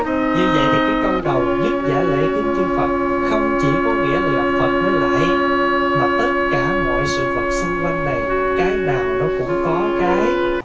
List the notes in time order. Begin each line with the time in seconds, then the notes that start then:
0.00 C4 D#4 D#5 G#5
1.21 C#4 F4 C#5
1.80 F#4
2.37 F4
8.26 F#4
9.44 C#3 F4
10.03 B4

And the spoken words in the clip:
Như vậy thì cái câu đầu nhất giả lễ kính chư phật không chỉ có nghĩa là gặp phật mới lại, mà tất cả mọi sự vật xung quanh này, cái nào nó cũng có cái